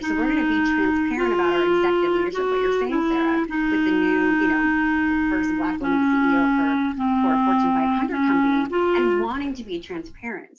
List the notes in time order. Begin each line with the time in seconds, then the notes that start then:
0.00 D#4
1.15 F4
2.31 F#4
2.88 E4
3.48 D#4
5.80 C#4
6.95 C4
8.09 C#4
8.69 F4